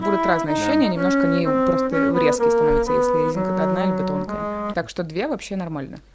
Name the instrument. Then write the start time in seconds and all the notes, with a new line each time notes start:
bassoon
0.01 E4
0.47 D#4
0.95 C#4
1.44 C4
1.90 C#4
2.12 B3
2.38 A#3
2.85 B3
3.34 F#3
4.26 G#3